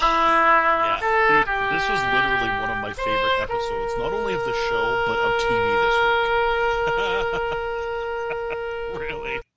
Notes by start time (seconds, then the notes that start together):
0.00 E4
1.00 A4
1.46 G4
2.97 C5
3.48 A#4